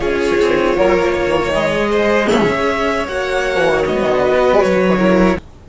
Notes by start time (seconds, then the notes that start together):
0.00 C#4 F4 G#4 C#5
0.40 C4
0.76 A#3 A#4
1.12 C#5
1.52 G#3 G#4 D#5
1.90 C5
2.29 C#4 C#5 E5
3.07 A#3 F#4 F#5
3.85 B3 D#5
4.21 B4
4.60 F#3 C#5
4.98 E4 A#4